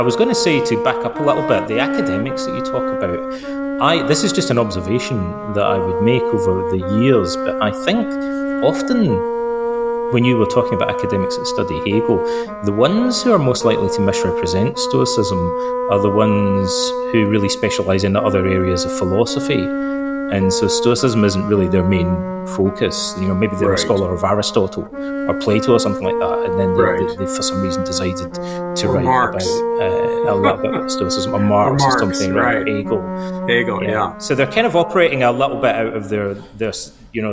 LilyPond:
\new Staff \with { instrumentName = "bassoon" } { \time 4/4 \tempo 4 = 53 ais4 dis'8 cis'8 c'4 cis'4 | gis4 ais4 c'4 cis'4 | ais4 b4. ais8 gis4 | ais4 b2. |
c'4 cis'4 ais8 gis8 fis4 | gis2 cis'8 c'8 ais4 | c'4 f4 ais4 c'4 | cis'4 fis4 gis4 cis4 | }